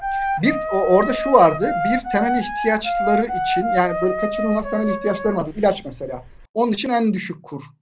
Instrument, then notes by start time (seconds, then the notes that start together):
flute
0.00 G5
0.42 D#5
1.60 F5
2.03 F#5
2.40 G#5
2.84 F5
3.26 F#5
3.61 F5
3.81 D#5
4.62 C#5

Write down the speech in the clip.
Bir orada şu vardı. Bir temel ihtiyaçları için yani böyle kaçınılmaz temel ihtiyaçları vardı. İlaç mesela. Onun için en düşük kur